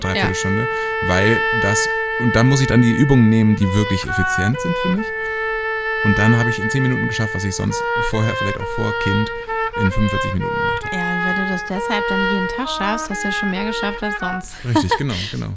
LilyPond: \new Staff \with { instrumentName = "oboe" } { \time 4/4 \tempo 4 = 133 a'1~ | a'1 | b'4 fis'4 b'4 a'4~ | a'1~ |
a'4 ais'4 c''4 ais'4~ | ais'4 a'8 ais'8 c''4 ais'4 | gis'2 ais'2 | dis'4 gis'4 ais'4 gis'8 fis'8 | }